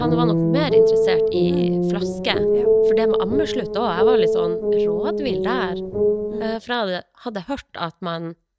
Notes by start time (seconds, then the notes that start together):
0.00 E3
0.68 A3
1.33 F3
1.99 F#3
2.33 G#3
2.62 A3
3.30 G#3
3.96 A3
4.61 G#3
5.27 F#3
5.93 G#3